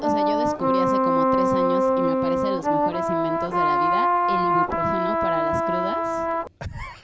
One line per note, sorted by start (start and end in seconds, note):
0.00 0.58 D4
0.58 2.62 C4
2.62 2.92 D4
2.92 3.51 E4
3.51 4.68 F4
4.70 6.46 E4